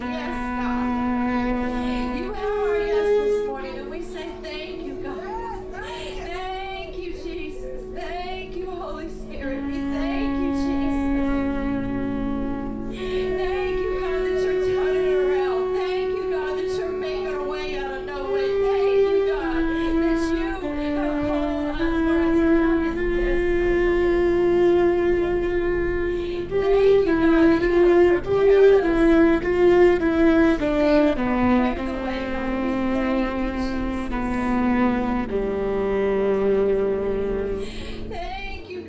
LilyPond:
\new Staff \with { instrumentName = "viola" } { \time 4/4 \tempo 4 = 51 b2 gis'4 fis'4~ | fis'1 | cis'2. fis'4~ | fis'2.~ fis'8 g'8~ |
g'8 e'4 d'4 e'4 f'8~ | f'2~ f'8 g'8 e'8 f'8 | g'8 e'8 f'8 e'8 d'8 b8 c'4~ | c'4 b4 g2 | }